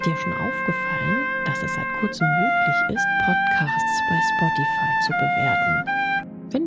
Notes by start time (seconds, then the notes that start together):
0.00 C5
2.20 F5
2.94 G5
3.66 A5
5.10 F5
5.86 G5